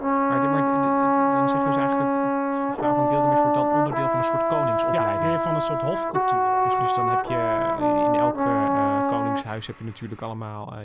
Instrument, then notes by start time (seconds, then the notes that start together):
trombone
0.00 C#4
2.79 D4
3.91 E4
6.14 F#4
7.26 E4
7.78 D4
8.34 C#4